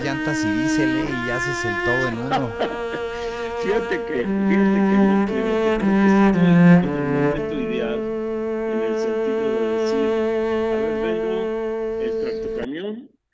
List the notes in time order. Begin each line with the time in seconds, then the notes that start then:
0.00 D#4
1.09 F4
2.12 A#3
4.23 G3
5.27 A3
5.81 G3
6.33 F3
6.83 D3
7.36 A3